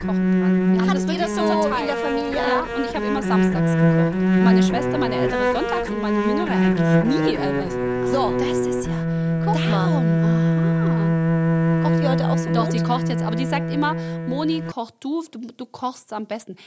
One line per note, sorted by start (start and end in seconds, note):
0.02 1.19 F#3
1.19 1.73 G#3
1.73 2.32 A#3
2.34 2.64 B3
2.64 2.94 A#3
2.94 3.22 G#3
3.22 3.52 F#3
3.53 4.11 E3
4.11 4.70 F#3
4.71 5.30 B2
5.30 5.55 B3
5.55 5.84 A#3
5.87 6.46 G#3
6.48 6.76 F#3
6.76 7.05 E3
7.05 7.34 D#3
7.36 7.66 C#3
7.66 8.83 B2
8.84 14.72 E3